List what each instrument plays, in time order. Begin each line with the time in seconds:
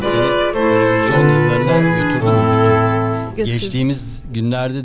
0.00 double bass G#3, clarinet F4, oboe B4, violin D5
0.53 double bass A3, clarinet E4, oboe A4, violin C5
1.10 double bass D3, clarinet F4, violin B4
1.65 double bass E3, clarinet E4, oboe G#4
1.95 clarinet D4
2.19 double bass A2, clarinet C4, oboe E4, violin A4